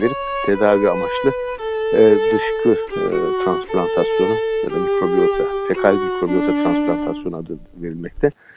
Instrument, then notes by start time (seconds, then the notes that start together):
violin
0.00 C#5
0.53 B4
1.57 A4
2.90 G4
3.12 F#4
3.68 A4
4.69 G4
5.75 F#4
6.25 D4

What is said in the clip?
verip tedavi amaçlı e, dışkı e, transplantasyonu ya da mikrobiyota, fekal mikrobiyota transplantasyonu adı verilmekte.